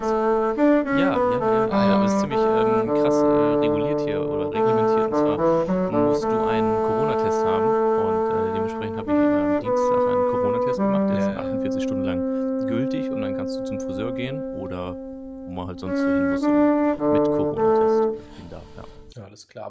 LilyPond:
\new Staff \with { instrumentName = "bassoon" } { \time 4/4 \tempo 4 = 106 a4 d'8 cis'8 b8 a8 g4 | a4 d2. | a4 d8 e8 fis8 d8 a4~ | a1 |
d'4 b2 g4 | c'1~ | c'1 | cis'4 d'4 d4 a4 | }